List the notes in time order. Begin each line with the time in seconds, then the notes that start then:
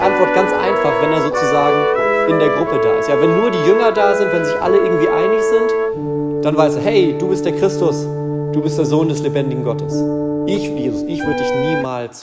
0.00 B3 D4 F#4 B4
0.34 G#4
0.63 E4 A#4 C#5
1.30 F#4 B4 D5
1.65 A3
1.94 G#3 E4 E5
2.29 D5
2.64 A3 A4 C#5
3.95 G#3 B4
4.64 A3 A4 C#5
5.92 D3 D4 F#5
9.90 D4
11.18 B3 B4 G5